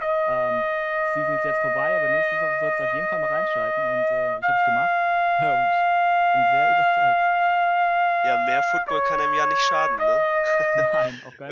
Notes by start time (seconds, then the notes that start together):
0.00 D#5
4.41 F5
8.87 C#5
9.98 D#5